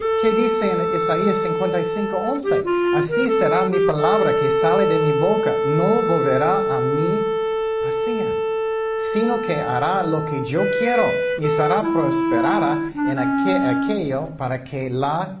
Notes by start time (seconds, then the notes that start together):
0.00 A4
2.43 G4
2.63 F4
3.08 A#4
3.27 A4
3.70 G4
3.94 A4
10.54 B4
11.40 A4
11.81 E4
12.94 D4
13.12 C#4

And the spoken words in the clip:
¿qué dice en Isaías 55, 11? Así será mi palabra que sale de mi boca, no volverá a mí vacía, sino que hará lo que yo quiero y será prosperada en aquello para que la